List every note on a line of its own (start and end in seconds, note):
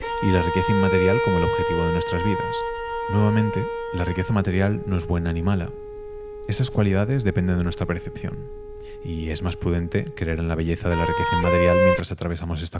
0.01 4.36 A#4
4.36 10.90 G#4
10.90 11.43 A#4
11.43 11.98 C5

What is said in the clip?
y la riqueza inmaterial como el objetivo de nuestras vidas. Nuevamente, la riqueza material no es buena ni mala. Esas cualidades dependen de nuestra percepción, y es más prudente creer en la belleza de la riqueza inmaterial mientras atravesamos esta